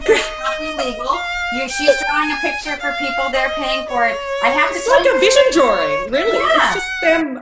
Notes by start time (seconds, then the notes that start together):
0.01 D#5
1.12 F5
1.69 G5
2.21 G#5
2.65 G5
2.79 F5
3.33 D#5
3.88 C#5
5.03 C5
5.52 C#5
6.14 E5
6.67 F#5